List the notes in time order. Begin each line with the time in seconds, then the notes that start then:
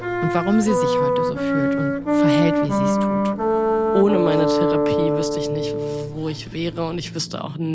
0.00 F4
0.65 B3
1.33 C#4
2.05 D4
2.68 G3
3.37 A3
4.05 D3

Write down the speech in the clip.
und warum sie sich heute so fühlt und verhält, wie sie es tut. Ohne meine Therapie wüsste ich nicht, wo ich wäre und ich wüsste auch